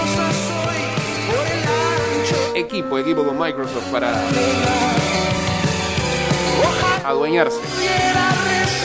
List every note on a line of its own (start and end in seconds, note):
0.00 0.53 G3
0.53 1.62 G#3
1.65 2.68 A#3
2.68 3.77 C4
3.80 4.87 C#4
4.87 5.97 F#3
5.99 7.06 F3
7.06 7.61 A#3